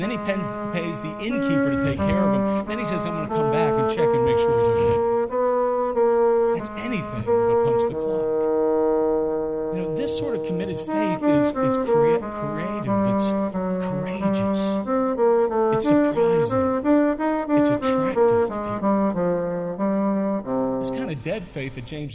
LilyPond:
\new Staff \with { instrumentName = "bassoon" } { \time 4/4 \tempo 4 = 91 gis2 cis'4 g4 | gis4 a4 ais2 | b4 ais4 gis4 ais4 | dis1~ |
dis8 dis'8 d'8 c'8 ais8 gis4 g8~ | g8 fis4 g4 c'8 ais8 a8 | d'8 ais8 c'8 d'8 dis'8 d'8 c'8 ais8 | gis8 g8 f4 g4 c4 | }